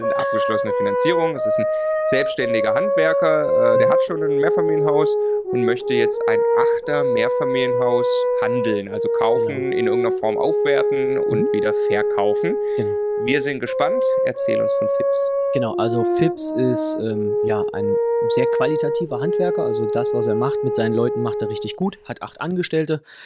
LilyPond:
\new Staff \with { instrumentName = "horn" } { \time 4/4 \tempo 4 = 88 cis''4 b'4 dis''4. cis''8~ | cis''4 c''4 gis'2 | fis'8 gis'8 ais'4 b'2~ | b'4 ais'4 fis'4 gis'4~ |
gis'1 | c''4 cis''2 f'4 | dis'4 gis'4 ais'2 | gis'1 | }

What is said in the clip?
sind abgeschlossene Finanzierungen. Es ist ein selbstständiger Handwerker, äh, Mhm. der hat schon ein Mehrfamilienhaus und möchte jetzt ein Achter Mehrfamilienhaus handeln, also kaufen, in irgendeiner Form aufwerten und Mhm. wieder verkaufen. Genau. Wir sind gespannt. Erzähl uns von Fips. Genau, also Fips ist ähm, ja ein sehr qualitativer Handwerker. Also das, was er macht mit seinen Leuten, macht er richtig gut. Hat acht Angestellte,